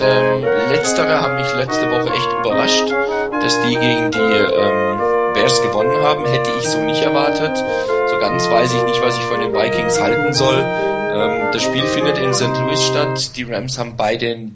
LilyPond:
<<
  \new Staff \with { instrumentName = "trumpet" } { \time 4/4 \tempo 4 = 145 gis''4 fis''2 f''4 | dis''4 cis''4 dis''4 f''8 fis''8 | gis''4 g''4 f''4 dis''4 | d''2 c''4 d''4 |
g''2. f''4 | dis''4 d''2 dis''4 | f''4 g''2 f''4 | dis''4 d''4 c''2 | }
  \new Staff \with { instrumentName = "horn" } { \time 4/4 c''4 cis''4 dis''4 cis''4 | ais'2 gis'2 | ais'2 c''2 | ais'2 c''4 ais'4~ |
ais'2 c''2 | a'4 ais'2.~ | ais'2. gis'4 | g'8 c''4 b'8 g'2 | }
  \new Staff \with { instrumentName = "trombone" } { \time 4/4 dis'4 ais'4 gis'2 | fis'4 f'4 dis'4 cis'8 dis'8 | f'4 dis'4 c'4 f'4~ | f'1 |
dis'2. f'4~ | f'2. ais4~ | ais4 dis'2~ dis'8 d'8 | dis'8 g'8 gis'8 g'16 f'16 dis'2 | }
  \new Staff \with { instrumentName = "tuba" } { \time 4/4 gis4 ais4 c'4 cis'4 | dis'4 ais4 c'4 cis'4 | d'4 dis'4 a2 | ais2 a4 ais4 |
dis4 dis'8 d'8 c'8 ais8 a4 | f4 ais4. gis8 g8 f8 | dis8 d8 dis8 f8 g8 gis8 ais4 | c'8 dis8 f8 g8 c2 | }
>>